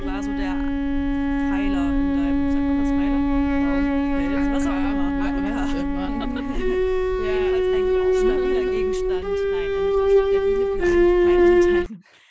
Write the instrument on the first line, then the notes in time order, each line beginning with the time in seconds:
viola
0.00 C#4
6.58 F#4
9.22 G4
10.79 F4